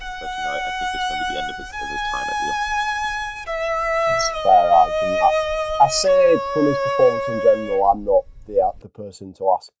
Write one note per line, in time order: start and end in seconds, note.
0.00 1.72 F#5
1.72 3.45 G#5
3.46 4.32 E5
4.32 6.06 D#5
6.07 7.81 C#5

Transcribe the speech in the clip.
but you know, I, I think it's going to be the end of his of his time at Lyon. It's a fair argument. I, I say from his performance in general, I'm not the the person to ask